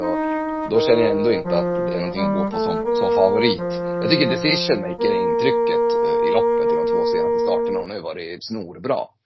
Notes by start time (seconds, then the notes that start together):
0.00 D#4
0.71 D#3
1.44 F3
2.15 G3
2.50 A3
2.83 A#3
3.57 F3
4.97 A#3